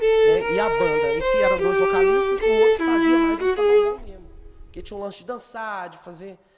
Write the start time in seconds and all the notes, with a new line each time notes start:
0.00 A4
0.40 A#4
1.20 C5
1.59 G4
2.41 A4
2.79 E4
3.40 F#4
3.56 G#4